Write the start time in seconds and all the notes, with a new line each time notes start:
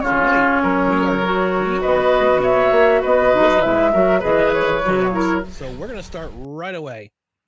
0.00 C#3 C#4 F4 C#5
0.62 F#3 A#4
1.23 F#4
1.81 B3 B4 D#5
2.42 C#5 E5
2.71 A#3
3.01 B3 B4 D#5
3.33 D#4
3.60 G#3 E4 E5
3.92 F#3 F#4 A#4
4.19 E3 G#4 B4 D#5
4.52 C#5
4.84 F#3 F#4
5.11 E4 A#4